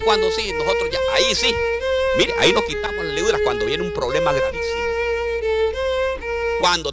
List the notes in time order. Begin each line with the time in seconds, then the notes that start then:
0.00 A4
0.48 A#4
0.90 C5
1.36 A#4
1.80 C5
2.24 A#4
2.70 G#4
4.08 C5
4.52 A#4
5.41 A4
5.73 C5
6.20 A#4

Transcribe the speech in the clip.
cuándo sí? Nosotros ya, ahí sí. Mire, ahí nos quitamos las legudas cuando viene un problema gravísimo. Cuando